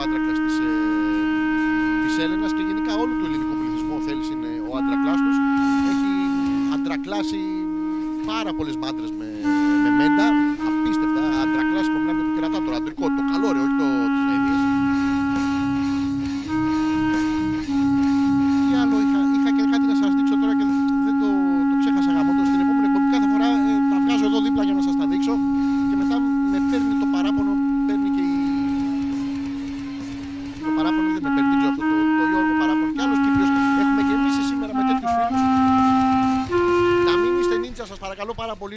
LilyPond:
\new Staff \with { instrumentName = "clarinet" } { \time 4/4 \tempo 4 = 51 dis'1 | cis'2 dis'2 | d'4 dis'2 cis'4~ | cis'2 dis'4 cis'4~ |
cis'1~ | cis'1~ | cis'2 dis'8 cis'8 dis'4 | cis'4. c'16 ais16 c'4 f'4 | }